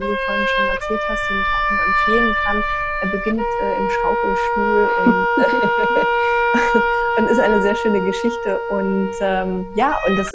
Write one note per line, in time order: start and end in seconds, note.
0.00 0.80 C5
0.80 3.34 D5
3.37 9.90 A#4
9.90 10.31 D#5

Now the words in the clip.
wo du vorhin schon erzählt hast, den ich auch nur empfehlen kann. Er beginnt äh, im Schaukelstuhl und, und ist eine sehr schöne Geschichte. Und ähm, ja, und das